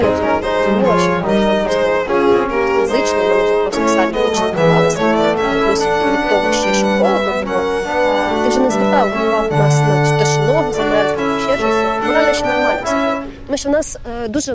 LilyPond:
<<
  \new Staff \with { instrumentName = "violin" } { \time 4/4 \tempo 4 = 145 gis'8 ais'8 c''4 cis''4 dis''4 | c''4 gis'4 ais'4 c''4~ | c''4 cis''4 dis''4 e''4 | cis''8 d''8 e''4 fis''2 |
g''8 fis''8 e''4 fis''2~ | fis''4 e''2 fis''4~ | fis''2 d''4 e''4~ | e''4 fis''4 g''4 e''4 | }
  \new Staff \with { instrumentName = "horn" } { \time 4/4 dis'4 gis'2 ais'4 | gis'4 f'4 g'4 gis'4~ | gis'4 e'4 a'4 gis'4 | e'4 a'2 b'4~ |
b'2 ais'4 b'4 | fis'4 b'4 a'2~ | a'1 | cis''4 d''2 cis''4 | }
  \new Staff \with { instrumentName = "trombone" } { \time 4/4 c'8 cis'8 dis'4 f'4 dis'4~ | dis'4 cis'2 dis'4~ | dis'4 cis'4 b8 a8 b4 | a4. e'8 d'2~ |
d'4 cis'8 b8 cis'4 d'4~ | d'2 cis'4 d'4~ | d'2 fis'4 e'4 | a'2 d'4 e'4 | }
  \new Staff \with { instrumentName = "double bass" } { \time 4/4 gis4. g8 f4 g4 | gis4 cis'8 c'8 ais4 gis4~ | gis4 a4 gis8 fis8 e4 | a8 b8 cis'4 d'8 cis'8 b8 a8 |
g2 fis4 b4 | a4 g4 a4 d4~ | d2 d'4 cis'4 | a4 d'4 b4 cis'4 | }
>>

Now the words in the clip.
я вже зрозуміла, що я вже просто е, фізично, у мене вже просто самі очі закривалися. Е, Плюс від того ще, що холодно було, е, ти вже не звертав увагу на, на те, що ноги замерзли або ще щось. Морально ще нормально все було. Тому що в нас дуже